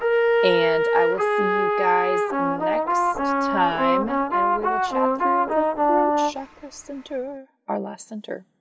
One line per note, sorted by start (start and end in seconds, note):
0.00 1.15 A#4
1.17 2.31 G#4
2.31 2.59 C#4
2.59 2.86 D#4
2.86 3.15 F4
3.17 3.74 C#4
3.77 4.05 C4
4.06 4.30 C#4
4.30 4.59 F4
4.63 4.90 F#4
4.90 5.19 C4
5.19 5.48 F4
5.49 5.76 D#4
5.76 6.33 D4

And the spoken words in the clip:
And I will see you guys next time, and we will chat through the throat chakra center, our last center.